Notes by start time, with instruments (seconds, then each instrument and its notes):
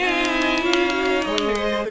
0.00 cello C4, viola D#4, violin D#5 G#5
0.61 cello C#4, viola F4, violin C#5 F5
0.91 viola F#4
1.23 cello G#3, viola G#4, violin D#5
1.56 violin C5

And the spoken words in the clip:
I like how you did the